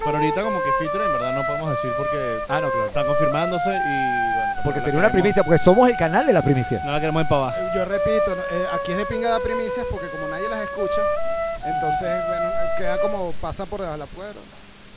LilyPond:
\new Staff \with { instrumentName = "flute" } { \time 4/4 \tempo 4 = 145 a'4 c''4 d''4 e''4 | d''2 c''4 d''4 | e''8 f''8 g''2 fis''4~ | fis''1~ |
fis''2 e''4 d''4 | cis''2 b'2 | cis''2 d''4 e''4 | fis''4 e''2 d''4 | }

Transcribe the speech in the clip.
Pero ahorita como que feature en verdad no podemos decir porque Ah, no, claro. están confirmándose y bueno. Porque sería una primicia, porque somos el canal de las primicias. No la queremos empavar. Yo repito, no, eh, aquí es de pinga dar primicias porque como nadie las escucha, entonces, bueno, queda como pasan por debajo de la puerta.